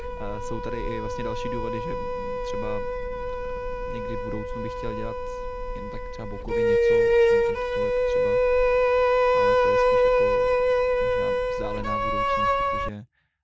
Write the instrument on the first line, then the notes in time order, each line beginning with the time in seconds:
viola
0.00 B4
6.48 A#4
7.54 B4
11.83 C#5